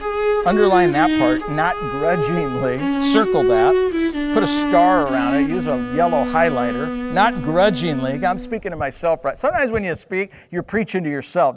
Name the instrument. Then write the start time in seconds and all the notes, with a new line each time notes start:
viola
0.00 G#4
0.48 F#4
0.71 F4
0.92 D#4
1.40 G#4
2.79 C#4
3.22 F#4
3.91 E4
4.13 D4
5.07 C#4
5.49 B3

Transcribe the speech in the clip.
Underline that part, not grudgingly. Circle that. Put a star around it. Use a yellow highlighter. Not grudgingly. I'm speaking to myself, right? Sometimes when you speak, you're preaching to yourself.